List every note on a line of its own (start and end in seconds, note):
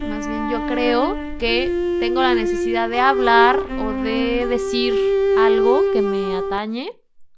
0.00 1.45 D4
1.46 2.91 F4
2.91 3.65 G4
3.67 4.39 C4
4.39 6.58 G4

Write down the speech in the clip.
Más bien yo creo que tengo la necesidad de hablar o de decir algo que me atañe